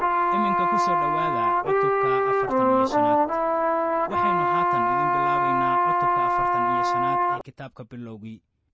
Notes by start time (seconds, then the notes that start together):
0.00 F4
1.67 G4
2.48 C4
2.91 D4
3.28 E4
4.10 F4